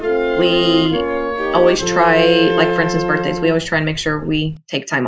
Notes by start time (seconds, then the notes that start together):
0.00 A3 C4 F4 F5
0.44 D#5
0.89 A#3 C#4 C#5
1.36 D#4 G4
1.77 F3 F4 A4 C5